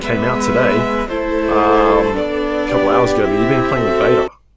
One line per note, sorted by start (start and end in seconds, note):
0.00 1.07 G#3
0.00 1.09 B3
0.00 1.08 B4
0.00 1.08 E5
1.08 2.14 A3
1.08 2.12 E4
1.08 2.69 A4
1.08 2.15 C5
2.12 3.21 B3
2.12 3.19 D4
2.12 3.23 D5
2.69 3.75 G4
3.21 4.28 C4
3.21 3.76 E4
3.21 4.28 E5
3.75 4.28 F#4
3.75 4.28 A4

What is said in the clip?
came out today, um, a couple hours ago. But you've been playing the beta,